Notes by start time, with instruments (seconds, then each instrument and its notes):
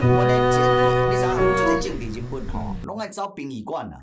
0.00 tuba B2, cello B3, saxophone F#4, oboe D#5
1.36 tuba F#3, cello A#3, oboe C#5
1.59 saxophone E4